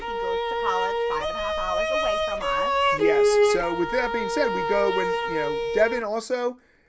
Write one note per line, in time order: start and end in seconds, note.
0.00 1.20 A#4
1.20 2.40 D#5
2.41 2.99 C#5
2.99 3.59 G#4
3.62 6.02 A#4